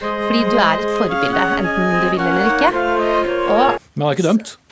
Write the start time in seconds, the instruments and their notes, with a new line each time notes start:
0.00 cello G#3, clarinet G#4 D#5, flute C5
1.07 cello C#4, flute C#5, clarinet F5
1.31 clarinet F#5
1.62 flute D#5, clarinet G#5
1.92 cello C4
2.14 cello A#3, clarinet C#4 F#5, flute C#5
2.44 clarinet D#4
2.69 cello A3, clarinet F4 F5, flute C5
2.97 clarinet D#5
3.25 cello A#3, clarinet C#5
3.53 flute A#4
3.65 flute G#4